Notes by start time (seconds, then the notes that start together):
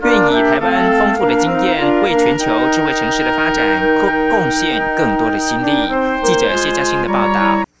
0.00 A#3 D4 F4 D5
0.31 G4 E5
0.59 A3 C4 A4 F5
1.19 A#3 D4 A#4
1.44 C4 D#4
1.77 D4 F4
2.07 A#3 D4
2.37 D#4 G5
3.54 D#3
4.72 D#4
5.60 D4
5.88 C4 C5
6.21 A#3
6.46 G#3 F4 G#5
7.06 G3 C#5 A#5
7.36 E4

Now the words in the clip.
愿以台湾丰富的经验，为全球智慧城市的发展贡贡献更多的心力。记者谢嘉欣的报道。